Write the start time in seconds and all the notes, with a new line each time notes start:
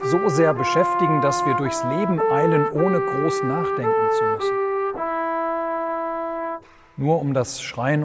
0.00 G4
0.56 F4
1.63 E4
2.16 A4
2.78 G4
3.83 A4
4.39 G4
4.96 E4